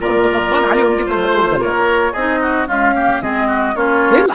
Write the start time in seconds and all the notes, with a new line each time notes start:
0.00 A#2 F4 A#4 D5
0.52 A#3
1.06 A3 C5
1.59 A#3 A#4 C#5
2.12 C4 D#4 G#4 D#5
2.41 F#4
2.67 G#3 C#4 F4 F5
2.95 A#3 G4
3.21 G#3 C4 G#4 D#5
3.47 F#4
3.74 A#3 C#4 F4 C#5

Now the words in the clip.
كنت غضبان عليهم جدا هتقول غلابة. مساكين إيه اللي